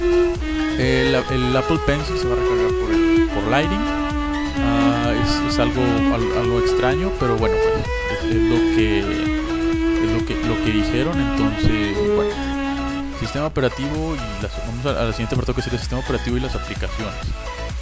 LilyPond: \new Staff \with { instrumentName = "viola" } { \time 4/4 \tempo 4 = 146 f'4 dis'4 ais'4 gis'4~ | gis'4 fis'2 e'4 | d'2. cis'4 | d'2 cis'4 fis'4~ |
fis'4. g'8 a'4 b'4 | e'2 dis'4 e'4~ | e'4 dis'2 cis'4 | dis'4 gis4 cis'2 | }